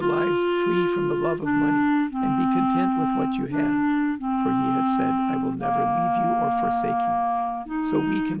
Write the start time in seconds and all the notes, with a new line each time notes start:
0.00 F4
1.42 D4
2.09 C4
3.48 D4
4.18 C4
5.58 A#3
7.66 D#4